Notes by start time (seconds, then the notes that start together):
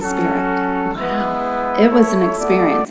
0.00 F#3 C#4 F#4 A4
0.94 G#3 B3 E4 B4
1.89 A3 C#5
2.39 B3 D5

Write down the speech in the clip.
Spirit. Wow. it was an experience.